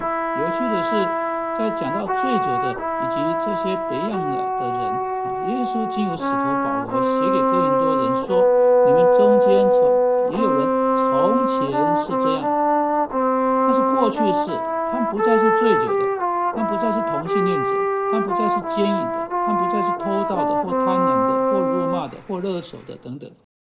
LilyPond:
\new Staff \with { instrumentName = "trombone" } { \time 4/4 \tempo 4 = 87 e'2. fis'4 | e'2 fis'2~ | fis'4 cis'4 c'2 | b2. c'4~ |
c'4 d'8 c'8 d'4 c'4~ | c'8 d'8 e'4 a'4 g'8 f'8 | e'4 g'4. f'8 e'4 | f'4 e'8 d'8 c'2 | }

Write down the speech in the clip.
有趣的是。在讲到醉酒的以及这些别样的的人啊，耶稣经由使徒保罗写给哥林多人说：“你们中间从也有人从前是这样，那是过去式，他们不再是醉酒的，他们不再是同性恋者，他们不再是奸淫的，他们不再是偷盗的，或贪婪的，或辱骂的，或勒索的等等。